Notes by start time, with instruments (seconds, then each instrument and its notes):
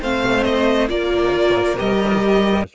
0.00 cello A3, viola C4, violin C5 F5
0.43 violin D#5
0.88 cello A#3, viola F4, violin A#4 D5
1.76 cello G3, viola G4, violin D#5